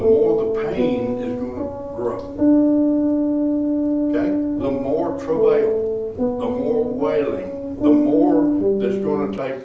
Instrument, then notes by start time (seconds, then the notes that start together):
tuba
0.00 A3
0.76 B3
1.56 C#4
2.38 D4
4.59 C#4
5.35 A3
6.18 B3
6.97 C#4
7.80 D4
8.59 G3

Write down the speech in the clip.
more the pain is going to grow. Okay? The more travail, the more wailing, the more that's going to take